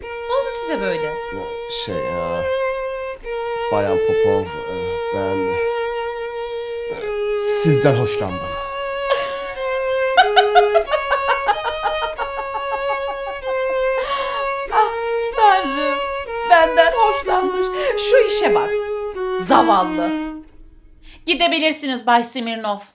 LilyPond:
\new Staff \with { instrumentName = "violin" } { \time 4/4 \tempo 4 = 94 ais'2. c''4~ | c''4 ais'4 a'4 ais'4~ | ais'2. gis'4~ | gis'4 cis''2 c''4 |
gis'4 cis''4 dis''4 cis''4~ | cis''4 c''4 cis''4 ais'4 | cis''4. ais'8 b'8 cis''8 fis'4 | gis'2 fis'8 e'8 dis'4 | }